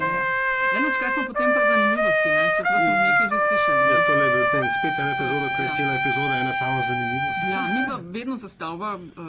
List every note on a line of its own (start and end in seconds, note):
0.00 1.32 C5
1.35 1.96 D5
1.96 2.62 D#5
2.64 3.30 F5
3.30 4.61 D5
4.61 7.91 G5